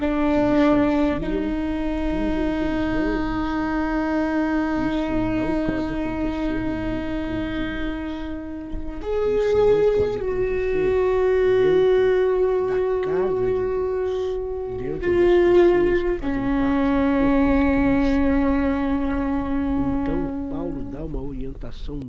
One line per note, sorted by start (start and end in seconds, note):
0.00 1.20 D4
1.20 9.00 D#4
9.01 10.19 G#4
10.19 14.99 F#4
15.01 16.21 F4
16.21 21.01 C#4